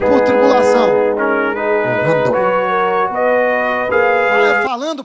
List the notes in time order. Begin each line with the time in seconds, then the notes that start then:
0.00 G#3 B3 D#4 G#4
1.17 C#4 A#4
1.55 D#4 G#4 B4
1.94 B4
2.32 F#3 F#4 C#5
2.69 A#4
3.09 B3 B4 D#5
3.90 A#3 G#4 F5
4.26 G#3